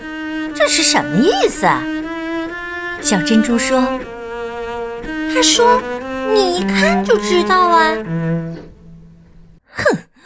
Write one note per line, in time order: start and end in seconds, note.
0.00 0.50 D#4
0.50 1.51 D4
1.54 2.03 D#4
2.03 2.49 E4
2.49 3.00 F4
3.02 3.50 D4
3.50 4.00 C4
4.02 5.03 A#3
5.05 5.54 D#4
5.54 5.79 A3
5.80 6.01 B3
6.01 6.52 C4
6.57 7.05 G3
7.05 7.54 G#3
7.54 8.04 A3
8.05 8.55 E3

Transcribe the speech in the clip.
这是什么意思啊？小珍珠说：“他说你一看就知道啊。”哼，